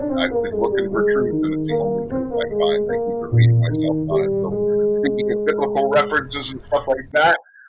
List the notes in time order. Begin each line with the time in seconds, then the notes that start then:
0.00 D4
0.09 C4
0.31 A#3
0.51 G#3
0.70 G3
0.91 G#3
1.29 D#3
1.69 A#3
2.10 C4
2.30 A#3
2.50 G#3
2.89 A#3
3.31 A#2
3.69 D#3
4.09 G3
4.50 G#3